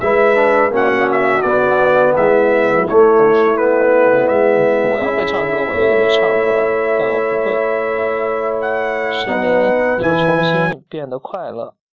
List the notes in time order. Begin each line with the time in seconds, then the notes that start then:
0.00 G#3 E4 B4 E5
0.35 D4
0.70 A#3 C#4 F#4 F#5
1.11 E5
1.41 B3 D5
2.15 G#3 E4 E5
2.88 A3 C#5
3.57 B3 B4
4.28 G#3 E5
5.00 C#4 E4 G#4
5.71 A3 C#5
8.61 F#5
9.26 B3 D#4 B4
9.99 E3 E4 G#5